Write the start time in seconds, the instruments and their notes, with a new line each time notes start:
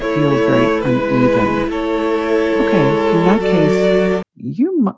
0.00 cello A3, viola A3, violin E4 C#5
0.80 violin B4
0.86 cello G#3, viola E4, violin B4
1.67 cello A3, violin A4 C#5
2.55 cello G#3
3.37 cello F#3, viola F#4, violin D5